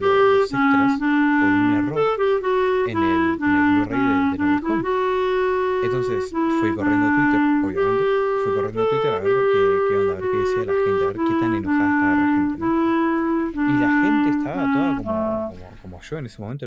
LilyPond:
\new Staff \with { instrumentName = "clarinet" } { \time 4/4 \tempo 4 = 124 g'4 cis'4 d'2 | a'8 g'8 fis'4 e'4 d'4 | cis'4 d'8 e'8 fis'2~ | fis'4 e'4 d'2 |
g'2 a'4 g'4~ | g'4 fis'4 g'4 e'4 | d'2 e'2 | d'2 cis'4 a4 | }